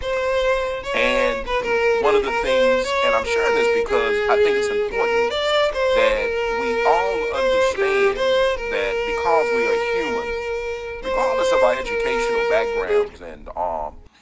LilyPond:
\new Staff \with { instrumentName = "violin" } { \time 4/4 \tempo 4 = 147 c''2 cis''4. b'8 | ais'4 gis'8 ais'8 c''4 cis''4 | ais'4. gis'2~ gis'8 | ais'4 d''4 c''4 ais'4~ |
ais'2 c''4 g'4 | c''4 ais'2.~ | ais'2. c''4~ | c''4 ais'2~ ais'8 gis'8 | }